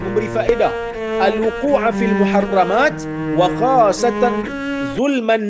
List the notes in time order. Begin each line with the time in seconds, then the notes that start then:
0.00 A#2
0.49 A#3
0.94 A3
1.44 A#3
1.69 G#3
1.91 G3
2.43 A#3
2.90 D#3
3.97 G#3
4.47 C#4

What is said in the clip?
memberi faedah. Al-wuqu'a fil muharramat wa khasatan zulman